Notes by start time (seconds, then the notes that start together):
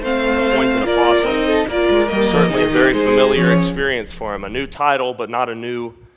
0.00 A3 C4 C5 F5
0.84 A#3 F4 A#4 D5
1.22 C4 D#4 D#5
1.46 A4
1.67 A#3 F4 A#4 D5
1.89 G#3
2.07 G3 A#3 D#5
2.32 F3
2.49 D#3 D#4 G#4
2.71 G4
2.92 G#3 G#4 C5
3.35 F3 C#4 C#5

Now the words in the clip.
appointed apostle was certainly a very familiar experience for him. A new title, but not a new